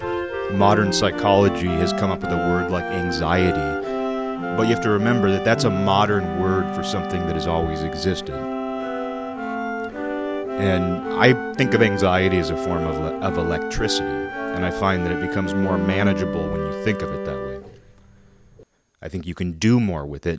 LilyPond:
<<
  \new Staff \with { instrumentName = "clarinet" } { \time 4/4 \tempo 4 = 109 c''2 d''4 e''4 | f''4 g''4 f''4 e''4 | f''4 d''4 e''4 d''4~ | d''2. e''4~ |
e''4 f''4 d''4 e''4 | fis''4 g''4 e''2 | fis''4 g''2 fis''4 | d''1 | }
  \new Staff \with { instrumentName = "horn" } { \time 4/4 a'8 ais'8 a'8 g'8 f'4 g'4 | a'4 f'4 g'2 | a'4 g'2.~ | g'1~ |
g'4 a'4 g'2 | a'4 b'4 g'2 | a'4 g'4 a'2 | b'1 | }
  \new Staff \with { instrumentName = "clarinet" } { \time 4/4 f'8 g'8 f'8 dis'8 d'8 c'8 ais4 | c'4 ais8 c'8 d'4 c'4~ | c'4 b4 c'4 b4~ | b2. c'4~ |
c'2 d'4 c'4~ | c'4 d'4 c'2~ | c'4 d'4 a4 d'4~ | d'2 g'2 | }
  \new Staff \with { instrumentName = "double bass" } { \time 4/4 f'4 f4 ais8 a8 g4 | f4 ais4 b4 c'4 | f4 g4 d8 c8 g4~ | g2. c'4 |
b4 a4 b4 c'4 | a4 g4 c'4 ais4 | a4 b4 cis'4 d'4 | g1 | }
>>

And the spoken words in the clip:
modern psychology has come up with a word like anxiety but you have to remember that that's a modern word for something that has always existed. And I think of anxiety as a form of, le- of electricity, and I find that it becomes more manageable when you think of it that way. I think you can do more with it.